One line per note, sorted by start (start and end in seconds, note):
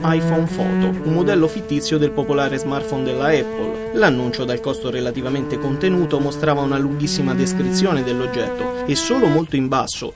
0.00 0.47 E3
0.49 0.96 F#3
0.97 1.42 D3
1.42 5.15 A3
5.15 7.02 D3
7.03 7.96 F#3
7.97 8.91 B3
8.92 9.39 E4